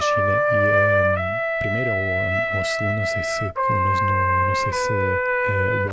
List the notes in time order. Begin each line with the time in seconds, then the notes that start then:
0.00 D5
1.16 E5
3.56 C5
4.71 B4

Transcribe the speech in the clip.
China e um, primeira ou, ou a segunda, não sei se não, não, sei se uh, o